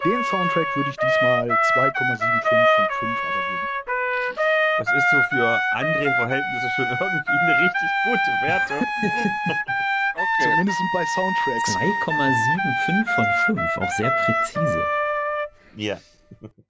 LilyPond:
\new Staff \with { instrumentName = "trumpet" } { \time 4/4 \tempo 4 = 124 cis''2 dis''4 e''4 | fis''8 e''8 dis''4 cis''2 | b'4 dis''4 f''4 fis''4 | dis''8 f''8 fis''2 f''4 |
g''2 gis''2 | g''4 a''4 ais''2~ | ais''4 a''4 g''4 f''4 | e''8 f''16 g''16 e''4 d''2 | }